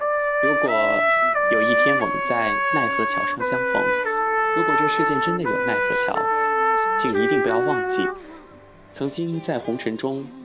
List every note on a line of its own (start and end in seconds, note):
0.00 0.67 D5
0.67 1.34 E5
1.34 2.00 D5
2.00 3.37 C#5
3.39 4.04 B4
4.04 5.41 A4
5.44 6.12 B4
6.15 7.13 A4
7.13 7.47 G4
7.47 8.15 F#4